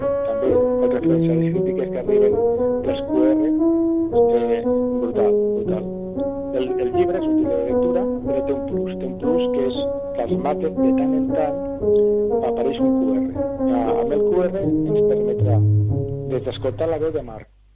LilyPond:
\new Staff \with { instrumentName = "tuba" } { \time 4/4 \tempo 4 = 117 cis'4 b4 e4 fis4 | gis8 ais8 b8 cis'8 dis'4 e'4 | ais4 b4 gis4 fis4 | cis'4 fis'8 f'8 dis'8 cis'8 b4 |
cis'4 fis4 b4 cis'4 | fis4 c'4 cis'4 gis4 | ais4 c'4 cis'8 c'8 ais8 gis8 | fis8 dis8 gis4 gis,4 cis4 | }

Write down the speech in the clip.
també faig referència a les crítiques que arriben dels QR eh, brutal, brutal. El, el llibre és un llibre de lectura, però té un plus. Té un plus que és que als mates de tant en tant apareix un QR. Eh, amb el QR ens permetrà des d'escoltar la veu de Marc,